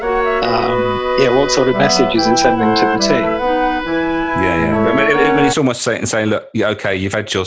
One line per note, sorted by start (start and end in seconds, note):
0.00 0.43 A#3
0.00 1.73 F#4
0.00 0.42 C#5
0.00 0.22 F#5
0.24 0.42 E5
0.42 1.72 B3
0.42 2.55 B4
0.42 1.70 D#5
1.72 1.92 G3
1.72 2.13 B3
1.72 2.15 E5
1.92 2.13 F#3
2.13 2.55 E3
2.13 3.41 E4
2.13 2.56 G5
2.56 2.97 A3
2.56 2.98 C5
2.56 2.98 F#5
2.97 3.18 G3
2.97 4.69 B4
2.97 3.38 E5
3.21 3.38 A3
3.38 3.81 B3
3.38 3.84 D#4
3.38 3.80 F#5
3.84 4.25 E3
3.84 5.11 E4
3.84 4.69 G#5
4.25 4.68 E4
4.69 5.11 A3
4.69 5.53 C#5
4.69 5.12 E5
5.11 5.53 A#3
5.11 5.53 C#4
5.11 5.53 F#5